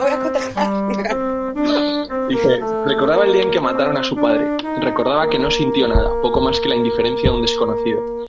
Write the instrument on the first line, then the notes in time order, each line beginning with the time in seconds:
bassoon
0.00 C4
0.54 G3
1.07 C4
1.54 D4
2.09 C4
2.32 A#3
2.59 A3
3.11 A#3
3.61 C4
4.14 D4
4.62 D#4
5.19 A#3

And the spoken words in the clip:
voy a cotejar. Dice, recordaba el día en que mataron a su padre. Recordaba que no sintió nada, poco más que la indiferencia de un desconocido.